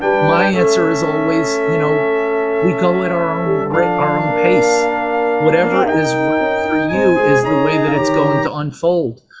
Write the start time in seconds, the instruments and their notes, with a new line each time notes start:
0.00 tuba G3, trombone D4, horn B4, trumpet G5
0.51 tuba A3, trombone C#4, horn A4, trumpet E5
3.44 tuba G3
3.71 tuba F3, trombone D4, trumpet F5
4.24 tuba A#3, horn A#4
5.83 trombone D#4, tuba D#4, trumpet G5
6.39 tuba C#4
6.64 tuba D#4
6.88 tuba C4, horn C5, trumpet G#5
7.15 tuba G#3, trombone G#4
7.42 tuba D#4, horn C#5, trumpet A#5
7.70 horn D#5
7.86 horn F5
7.93 tuba D#3, trombone G4, horn C#5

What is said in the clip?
my answer is always, you know, we go at our own our own pace. Whatever yeah. is right for you is the way that it's going to unfold.